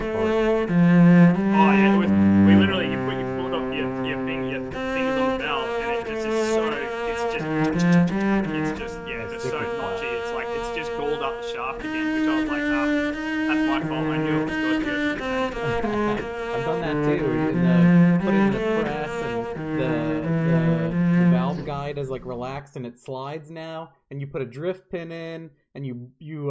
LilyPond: \new Staff \with { instrumentName = "cello" } { \time 4/4 \tempo 4 = 89 a4 f4 g4 g,4 | c2. c'4 | ais4 a4 ais4 dis8 f8 | g8 dis8 ais2.~ |
ais4. dis'4 d'4 dis'8~ | dis'8 dis4 dis'8 d'8 c'8 ais8 gis8 | ais4 d8 dis8 f4 g8 a8 | ais4 dis4 e4 f4 | }